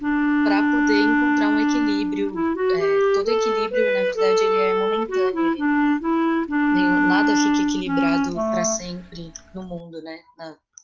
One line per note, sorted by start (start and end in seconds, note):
0.00 2.31 D4
2.32 2.55 E4
2.55 2.78 F#4
2.78 3.23 G4
3.23 3.70 A4
3.70 4.15 B4
4.15 5.07 A4
5.08 5.31 F#4
5.32 5.55 E4
5.56 6.00 D4
6.00 6.46 E4
6.48 7.84 D4
7.84 8.30 C#4
8.33 8.79 A3